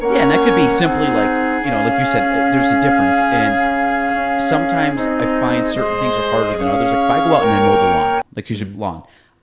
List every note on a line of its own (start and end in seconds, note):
0.00 0.81 A#3
0.00 0.84 C#4
0.00 0.82 C#5
0.00 1.64 F#5
0.81 1.61 C4
0.81 1.66 D#4
0.81 5.75 G#4
1.61 3.26 C#4
1.61 4.93 C#4
1.61 4.93 F5
3.29 4.12 C#3
4.13 4.95 C#4
4.93 5.74 C4
4.93 5.75 D#4
4.93 6.59 D#5
5.74 6.56 G#3
5.74 7.39 G#4
5.74 6.57 C5
6.57 7.39 C#4
6.57 8.22 C#5
6.57 7.41 F5
7.39 8.22 A#3
7.39 8.22 A#4
7.39 8.22 G5